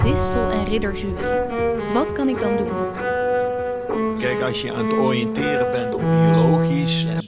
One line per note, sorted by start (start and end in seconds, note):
0.00 1.19 F#3
1.21 1.50 B3
1.50 1.78 A#3
1.78 2.38 G#3
2.39 2.68 A#3
2.68 2.98 F#3
3.00 3.90 B3
3.93 4.19 A3
4.19 4.77 G#3
4.77 5.37 A3
5.40 6.00 B3
6.00 7.20 E3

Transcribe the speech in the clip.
distel- en ridderzuring. Wat kan ik dan doen? Kijk, als je aan het oriënteren bent op biologisch, eh,